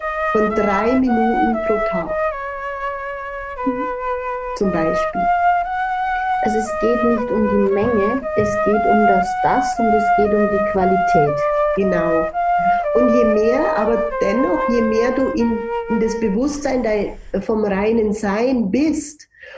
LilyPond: \new Staff \with { instrumentName = "flute" } { \time 4/4 \tempo 4 = 117 dis''4 e''4 fis''4 e''4 | dis''8 cis''2~ cis''8 b'4~ | b'4 dis''4 f''4 fis''4~ | fis''4 dis''4 b'4 cis''4 |
dis''4 f''4 fis''4 f''4 | dis''4 f''4 d''4 dis''4 | f''4 d''4 dis''4 d''8 c''8~ | c''2 ais'2 | }